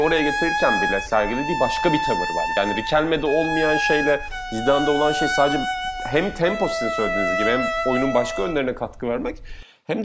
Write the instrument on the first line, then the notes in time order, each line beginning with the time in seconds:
violin
0.00 G#5
1.11 A5
3.25 G#5
4.31 F#5
6.42 E5